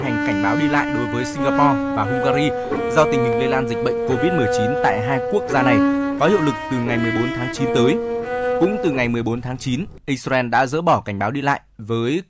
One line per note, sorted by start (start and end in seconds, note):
0.00 1.35 D4
1.35 2.03 C#4
2.03 2.71 B3
2.74 4.12 A#3
4.12 5.50 B3
5.52 6.18 C#4
6.18 6.87 D#4
6.88 7.56 E4
7.56 8.24 A#3
8.24 8.93 B3